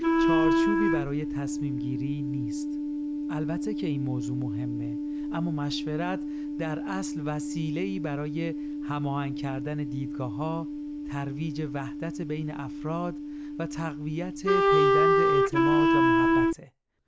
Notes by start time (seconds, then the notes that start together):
0.00 E4
1.03 D4
14.44 G4
15.53 E4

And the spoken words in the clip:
چارچوبی برای تصمیم گیری نیست. البته که این موضوع مهمه اما مشورت در اصل وسیله‌ای برای هماهنگ کردن دیدگاه ها، ترویج وحدت بین افراد و تقویت پیوند اعتماد و محبته.